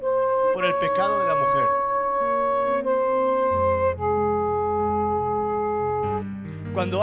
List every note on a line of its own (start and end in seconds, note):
0.00 0.57 C5
0.57 2.83 C#5
2.83 3.95 C5
3.95 6.21 G#4